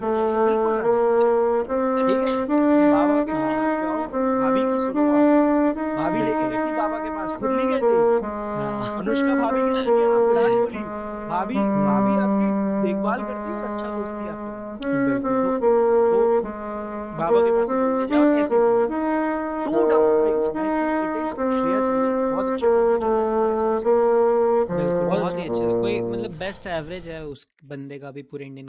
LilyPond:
\new Staff \with { instrumentName = "bassoon" } { \time 4/4 \tempo 4 = 73 a4 ais4 c'4 d'4 | dis'4 c'4 d'4 dis'4~ | dis'4 c'8 ais8 gis4 cis'8 c'8 | ais4 gis4 g2 |
gis2 cis'8 c'8 ais4 | gis4 ais8 c'8 d'8 ais8 dis'4 | dis4 dis'4 c'4. ais8 | a4 ais4 f4 ais,4 | }